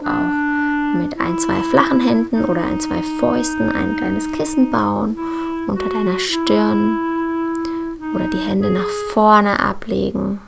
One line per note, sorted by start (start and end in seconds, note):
0.00 1.14 D4
1.14 2.29 E4
2.31 5.14 D#4
5.14 5.71 E4
5.72 6.28 F#4
6.28 7.97 E4
7.97 8.54 D#4
8.58 9.15 G#4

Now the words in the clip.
auch mit ein, zwei flachen Händen oder ein, zwei Fäusten ein kleines Kissen bauen unter deiner Stirn oder die Hände nach vorne ablegen